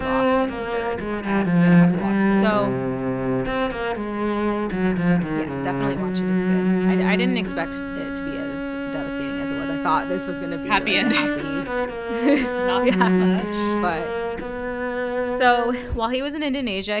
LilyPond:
\new Staff \with { instrumentName = "cello" } { \time 4/4 \tempo 4 = 121 c'4 ais4 gis8 g8 f4 | g4 c2 c'8 ais8 | gis4. fis8 f8 dis8 cis4 | fis2. cis'4~ |
cis'1~ | cis'2 d'4 cis'8 b8 | ais4 b4 fis4 gis4 | ais4 b2. | }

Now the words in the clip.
lost and endured Oh, I am gonna have to watch this. so, yes, definitely watch it. It's good. I, I didn't expect it to be as devastating as it was. I thought this was going to be Happy like happy. not yeah, so much. but so while he was in Indonesia,